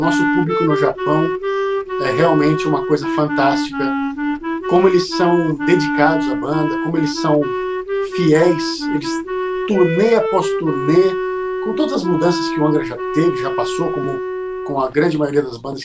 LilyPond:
\new Staff \with { instrumentName = "clarinet" } { \time 4/4 \tempo 4 = 130 d'4 a'8 g'8 fis'4 g'4 | fis'2~ fis'8 e'8 d'4 | cis'4 d'8 e'8 fis'4 e'4 | d'2 e'4 d'8 e'8 |
fis'4 g'8 fis'8 e'4 d'8 e'8 | fis'4 b'4 a'8 g'8 fis'4~ | fis'2 e'2 | fis'1 | }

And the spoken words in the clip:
nosso público no Japão é realmente uma coisa fantástica. Como eles são dedicados à banda, como eles são fiéis, eles turnê após turnê, com todas as mudanças que o Angra já teve, já passou, como com a grande maioria das bandas